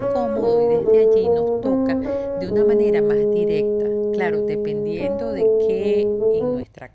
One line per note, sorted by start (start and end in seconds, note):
0.00 0.41 C#4
0.41 0.83 A#3
0.84 1.23 A3
1.23 1.62 A#3
1.62 2.04 C4
2.05 2.46 C#4
2.49 4.97 G#3
4.99 5.38 C#4
5.38 5.79 A3
5.79 6.19 G#3
6.19 6.40 A3
6.40 6.60 B3